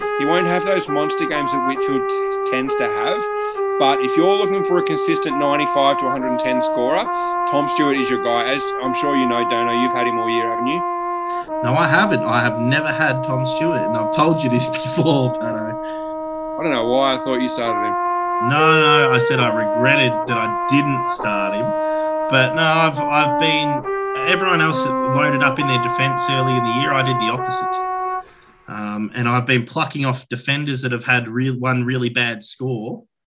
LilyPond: \new Staff \with { instrumentName = "trombone" } { \time 4/4 \tempo 4 = 68 gis'4 g'8 f'8 g'4 gis'4 | g'2 f'4 dis'4 | f'4 g'4 f'2~ | f'4 dis'2.~ |
dis'1 | f'4 ais'4 dis'4 f'4 | dis'2 d'4 g'4 | c'4 f'2 fis'4 | }